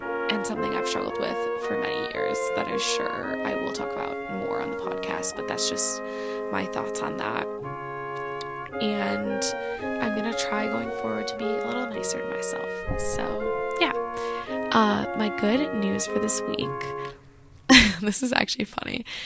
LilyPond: <<
  \new Staff \with { instrumentName = "trumpet" } { \time 4/4 \tempo 4 = 112 ais'4 c''4 cis''4 dis''4 | f''4 cis''4 dis''4 f''4~ | f''4 dis''2.~ | dis''2~ dis''16 cis''4.~ cis''16~ |
cis''16 f''4 g''4 gis''4 f''8.~ | f''16 fis''4 f''4 dis''4.~ dis''16~ | dis''4 f''4 cis''4 dis''4 | f''4 dis''2 cis''4 | }
  \new Staff \with { instrumentName = "horn" } { \time 4/4 f'2. ais'4 | c''4 ais'4 gis'2 | ais'2 gis'2~ | gis'1~ |
gis'16 cis''2 dis''4 cis''8.~ | cis''1 | c''2 ais'4 gis'8 fis'8 | f'4 ais'4 gis'2 | }
  \new Staff \with { instrumentName = "trombone" } { \time 4/4 cis'4 c'4 ais4 fis'4 | f'2 dis'4 cis'4~ | cis'2 c'2~ | c'2~ c'16 f'4.~ f'16~ |
f'16 gis'4 ais'4 gis'4.~ gis'16~ | gis'16 fis'4 gis'4 ais'4.~ ais'16 | gis'4 f'2 dis'4 | cis'2 c'4 f'4 | }
  \new Staff \with { instrumentName = "tuba" } { \time 4/4 ais4 a4 ais2 | a4 ais4 c'4 cis'4 | ais4 fis4 gis2~ | gis2~ gis16 cis4.~ cis16~ |
cis16 cis'4 c'8 ais8 c'4 cis'8 c'16~ | c'16 ais4 gis4 fis4.~ fis16 | gis4 a4 ais4 c'4 | cis'4 fis4 gis4 cis4 | }
>>